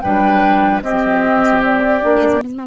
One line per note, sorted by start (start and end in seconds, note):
0.00 0.82 G3
0.00 0.82 D4
0.00 0.82 B4
0.00 0.80 G5
0.82 2.00 C4
0.82 2.02 C4
0.82 2.41 G4
0.82 1.62 D#5
1.64 2.41 D5
2.00 2.41 A#3
2.00 2.40 D4